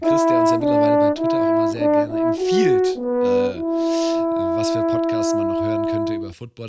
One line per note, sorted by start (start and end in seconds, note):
0.02 0.60 E4
0.60 1.16 D4
1.16 1.74 E4
1.79 2.08 D4
2.09 2.37 E4
2.37 2.95 F#4
2.95 3.53 B3
3.53 6.33 E4